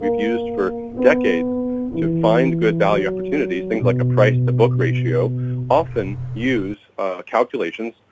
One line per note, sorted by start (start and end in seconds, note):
0.00 0.95 A#3
0.97 1.92 B3
1.94 2.89 E3
2.89 3.81 F#3
3.81 5.71 B2